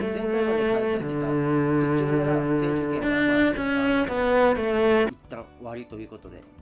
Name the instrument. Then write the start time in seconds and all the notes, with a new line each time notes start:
cello
0.00 A3
1.00 D3
3.02 D4
3.56 C#4
4.08 B3
4.56 A3